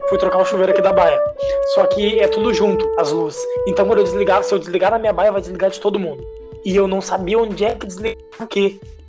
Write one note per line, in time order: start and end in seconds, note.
0.00 0.65 C#5
0.67 1.34 D5
1.35 2.00 C#5
2.00 3.33 A4
3.34 4.67 B4
4.67 8.99 A4